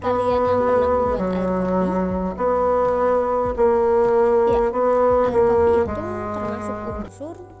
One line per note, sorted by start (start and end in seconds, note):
0.02 1.18 B3
1.18 2.35 F#3
2.36 3.54 B3
3.56 4.72 A#3
4.72 5.30 B3
5.32 5.86 A#3
5.86 7.03 G#3